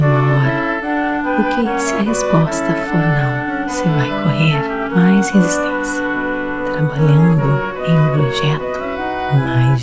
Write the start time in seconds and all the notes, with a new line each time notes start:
0.00 D4 F#4 A4 D5
0.39 C#4 E4 E5
0.81 D4 F#5
1.22 B3 B4 G5
1.62 A#3 C#4 C#5 F#5
1.84 E5
2.04 B3 F#4 B4 D5
2.44 C#4 E4 A4 E5
2.84 D4 F#5
2.90 D4
3.46 C#4
3.66 B3 B4
3.86 A3
4.07 G3 E5
4.49 A3 C#4 A4
4.69 G4
4.88 A#3 F#4 F#5
5.30 B3 D4 D5
5.69 B4
6.11 B2
6.56 B3
6.92 A#3 C#4 C#5
7.15 G#4
7.35 F#3 F#4 A#4
7.74 B3 B4 D#5
8.12 A#3 C#5
8.58 B3 B4 D#5
8.78 C#4 E5
8.96 D#4 F#5
9.36 E4 G#5